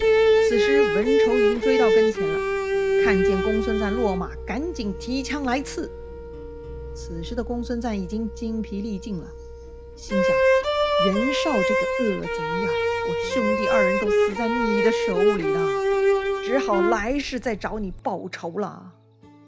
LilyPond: \new Staff \with { instrumentName = "violin" } { \time 4/4 \tempo 4 = 113 a'4 gis'4 a'8 gis'8 a'4 | g'1 | ais'1~ | ais'1~ |
ais'2. c''4 | d''4 c''2 ais'4~ | ais'4 c''4. gis'8 ais'4~ | ais'8 gis'8 g'2~ g'8 f'8 | }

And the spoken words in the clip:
此时，文丑已经追到跟前了，看见公孙瓒落马，赶紧提枪来刺。此时的公孙瓒已经精疲力尽了，心想：袁绍这个恶贼呀，我兄弟二人都死在你的手里了，只好来世再找你报仇了。